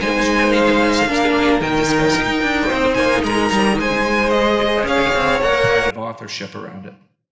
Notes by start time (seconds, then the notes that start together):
0.00 G#3 D#4 C5 G#5
0.52 F5
1.07 A#3 D4 A#4
1.60 D#3 D#4 G5
2.16 D#4
2.43 D4
2.66 C4 C5
2.94 A#3 G#5
3.23 G#3 A#4 A#5
3.51 G3
3.77 G#3 C5 G#5
4.30 G#4 D#5
4.83 C#4 C#5 F5
5.14 C4
5.41 A#3 A#4 F#5